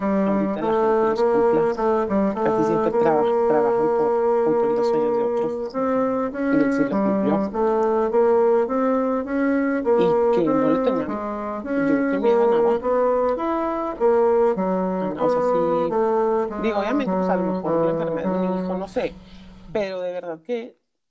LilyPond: \new Staff \with { instrumentName = "bassoon" } { \time 4/4 \tempo 4 = 102 g4 a4 ais4 a8 g8 | a4 ais2.~ | ais4.~ ais16 c'4 cis'4 g16~ | g8. a4 ais4 c'4 cis'16~ |
cis'8. ais4 c'4 gis4 cis'16~ | cis'8. ais4 b4 e'4 ais16~ | ais8. fis4 b4~ b16 a4 | gis4 fis4 e4 fis4 | }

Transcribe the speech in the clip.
ahorita la gente los cumpla. Casi siempre traba- trabajan por cumplir los sueños de otros y él sí lo cumplió. Y que no le tenían, yo creo que miedo a nada. A na- o sea, sí, digo, obviamente, pues a lo mejor la enfermedad de un hijo, no sé, pero de verdad que